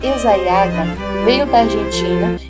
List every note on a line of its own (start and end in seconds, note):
0.00 0.46 C4
0.00 0.23 D#4
0.00 0.25 D5
0.00 0.48 D#5
0.24 0.48 G4
0.24 0.72 C5
0.48 0.95 F3
0.48 0.72 G#4
0.48 0.69 D5
0.69 0.96 D4
0.69 0.84 B4
0.69 0.81 D#5
0.83 0.95 A4
0.83 0.95 F5
0.95 1.43 G3
0.95 1.20 G4
0.95 1.43 B4
0.95 1.44 D5
1.20 1.44 F4
1.43 1.91 C3
1.43 1.92 E4
1.43 1.90 G4
1.43 2.38 C5
1.90 2.38 F3
1.90 2.38 F4
1.90 2.38 A4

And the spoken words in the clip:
Ezaiaga veio da Argentina